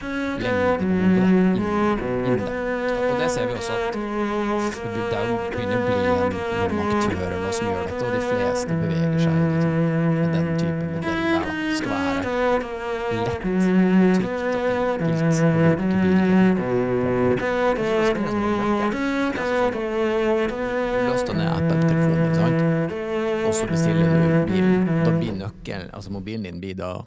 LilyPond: \new Staff \with { instrumentName = "cello" } { \time 4/4 \tempo 4 = 76 cis'8 b8 fis4 gis8 b,8 b4~ | b8 ais8 gis4 ais4 b4 | ais8 gis8 ais4 b4 e4~ | e2 e'8 dis'8 cis'8 b8 |
ais4 fis4 b4 e4 | fis4 b,4 b8 a8 gis4 | cis'8 b8 a4 b4 e4~ | e4 a4 e4 fis8 e8 | }